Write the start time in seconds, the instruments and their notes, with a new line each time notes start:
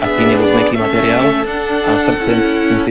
0.00 cello B3, viola D4, violin G#4 E5
0.41 violin D5
0.73 cello A3, viola C#4, violin A4 E5
1.44 cello D4, viola D4, violin F#5
2.17 cello C#4, viola E4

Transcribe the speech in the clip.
a cín je dosť meký materiál a srdce musí